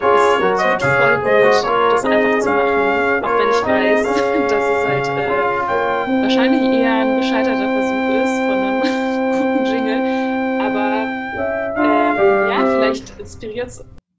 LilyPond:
<<
  \new Staff \with { instrumentName = "trumpet" } { \time 4/4 \tempo 4 = 148 cis''4. dis''8 f''4 dis''4 | cis''4 dis''4 f''2 | cis''4 dis''4 f''2~ | f''2 g''2~ |
g''1~ | g''1~ | g''1~ | g''4 f''2 e''4 | }
  \new Staff \with { instrumentName = "horn" } { \time 4/4 gis'4 ais'8 c''8 cis''4 c''4 | ais'4 gis'2. | ais'4 gis'2.~ | gis'2 cis''4 c''4~ |
c''1~ | c''1~ | c''1 | e''2 d''4 c''4 | }
  \new Staff \with { instrumentName = "trombone" } { \time 4/4 f'4 fis'4 gis'4. fis'8 | f'4 dis'4 cis'2 | f'4 dis'4 cis'2~ | cis'4 f'2 e'4~ |
e'1~ | e'1~ | e'1~ | e'4 f'4 g'2 | }
  \new Staff \with { instrumentName = "tuba" } { \time 4/4 cis'4 fis4 cis4 gis4 | ais4 c'4 cis'2 | ais4 c'4 cis'2 | cis4 cis'4 ais4 c'4~ |
c'1~ | c'1~ | c'1 | cis'4 d'4 g4 c'4 | }
>>